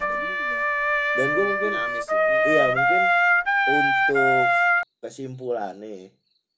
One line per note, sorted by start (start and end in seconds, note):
0.00 2.07 D5
2.08 2.75 D#5
2.75 3.44 F5
3.45 4.14 G5
4.14 4.83 F5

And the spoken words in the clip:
ada juga dan gua mungkin dinamis ya Dinamis. Iya mungkin untuk kesimpulan nih